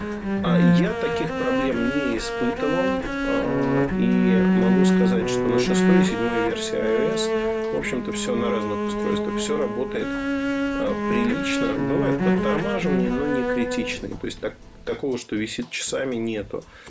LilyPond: \new Staff \with { instrumentName = "cello" } { \time 4/4 \tempo 4 = 138 gis8 g8 f4 ais4 c'4 | cis'4 ais4 c'4 cis'4 | cis4 fis2. | b,4 fis4 ais4 a4~ |
a2 gis2~ | gis2. cis'4~ | cis'4 gis4 cis'4 cis4 | fis8 gis8 ais8 fis8 b2 | }